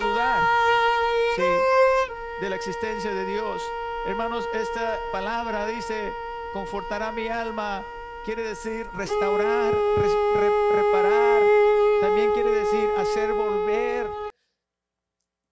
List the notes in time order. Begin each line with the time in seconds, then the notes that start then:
0.00 A#4
1.38 C5
2.08 A#4
9.08 G#4